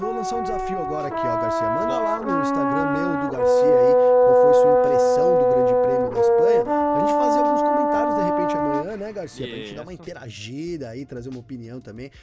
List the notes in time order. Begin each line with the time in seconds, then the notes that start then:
0.00 F#4
1.10 E4
2.21 C#4
3.33 B3
6.13 A#3
6.65 D4